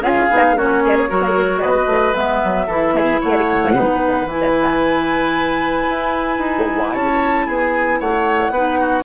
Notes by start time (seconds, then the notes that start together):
0.00 C#4 F4 G#4
0.07 F5
0.30 B3 D#4
0.55 A#3 C#4 F#4 C#5
0.84 G#4
1.08 F#3 F#4 A#4
1.61 B3 B4 D#5
1.86 A3
2.14 G#3 B3 E5
2.43 F#3
2.66 E3 E4 A4
2.95 G#4
3.20 A3 C#5 F#5
3.74 B3 D#4 B4
4.25 E3 E4 G#5
5.88 E4
6.37 D#4
6.93 C#4 C#5 A5
7.46 B3 G#4 G#5
7.99 A3 C#5 F#5
8.50 B3 D#4 B4
8.79 F#4